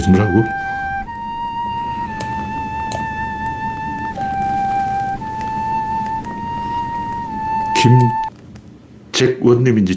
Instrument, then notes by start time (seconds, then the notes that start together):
flute
0.00 G5
1.05 A#5
2.06 A5
4.14 G5
5.19 A5
6.23 A#5
7.26 A5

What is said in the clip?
정도라고. 김잭원님인지